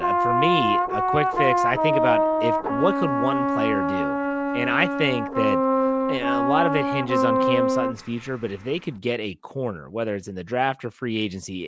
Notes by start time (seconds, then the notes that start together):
0.00 F4
0.89 F#4
1.35 F4
1.74 D#4
2.67 C#4
5.31 C4
6.19 C#4
7.07 C4